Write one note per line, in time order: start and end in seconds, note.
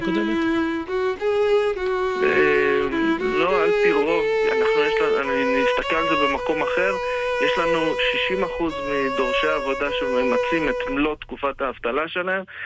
0.00 0.87 E4
0.87 1.16 F#4
1.19 1.76 G#4
1.76 2.91 F#4
2.91 3.19 E4
3.19 3.48 F#4
3.48 4.06 G#4
4.06 5.22 A4
5.23 5.81 B4
5.82 6.36 C#5
6.36 8.66 B4
8.69 9.84 C#5
9.85 11.00 B4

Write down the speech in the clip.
קודמת? אה, לא, על פי רוב, אנחנו יש לנו, אני נסתכל על זה במקום אחר, יש לנו 60% מדורשי העבודה שממצים את מלוא תקופת האבטלה שלהם,